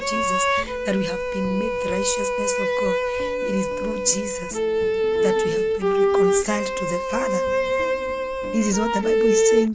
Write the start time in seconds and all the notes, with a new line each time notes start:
0.00 C#5
0.65 B4
4.53 A4
5.80 G4
6.46 C5
8.72 A#4
9.03 A4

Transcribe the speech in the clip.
Jesus that we have been made the righteousness of God. It is through Jesus that we have been reconciled to the Father. This is what the Bible is saying